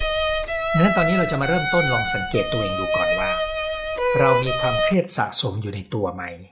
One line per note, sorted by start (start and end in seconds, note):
0.00 0.46 D#5
0.47 1.41 E5
1.41 2.33 F#5
2.33 3.97 D#5
3.97 4.44 B4
4.46 4.93 D#5